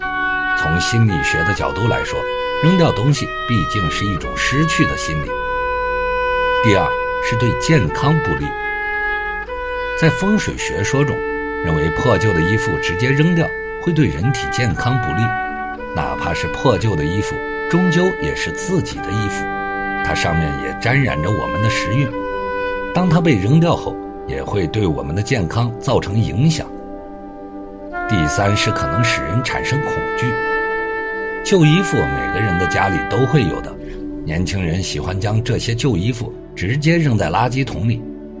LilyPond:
\new Staff \with { instrumentName = "oboe" } { \time 4/4 \tempo 4 = 57 fis'4 gis'8 ais'8 b'4 dis''4 | cis''4 b'2~ b'8 a'8 | gis'4 b'4 a'2~ | a'4. g'8 fis'4 b'4 |
a'2 g'2 | c''4 b'4 g'2~ | g'2~ g'8 f'8 e'4 | a'2 g'2 | }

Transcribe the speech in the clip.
从心理学的角度来说，扔掉东西毕竟是一种失去的心理。第二是对健康不利，在风水学说中，认为破旧的衣服直接扔掉会对人体健康不利，哪怕是破旧的衣服。终究也是自己的衣服，它上面也沾染着我们的时运。当它被扔掉后，也会对我们的健康造成影响。第三是可能使人产生恐惧。旧衣服每个人的家里都会有的，年轻人喜欢将这些旧衣服直接扔在垃圾桶里，